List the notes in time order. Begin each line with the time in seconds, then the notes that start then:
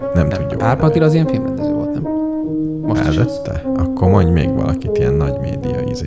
0.00 C#4
0.59 C4
0.79 A#3
1.24 C4
1.59 D4
2.04 D#4
2.44 D#3
2.83 D#4
3.23 C#4
3.63 C4
4.01 A#3
4.42 C4
4.86 G#3
5.23 C#4
5.61 B3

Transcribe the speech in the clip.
Nem, Nem, tudjuk. Árpa. Attila az ilyen filmrendező volt, nem? Most is. Előtte? Akkor mondj még valakit, ilyen nagy média izé.